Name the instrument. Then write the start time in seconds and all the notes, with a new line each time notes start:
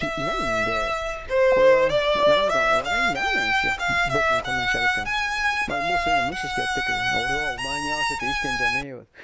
violin
0.00 E5
1.29 C5
1.89 D5
2.49 E5
2.84 F5
3.14 G5
3.79 F5
4.09 E5
4.44 F#5
5.05 G#5
5.69 F5
6.31 F#5
7.57 A#5
8.19 G#5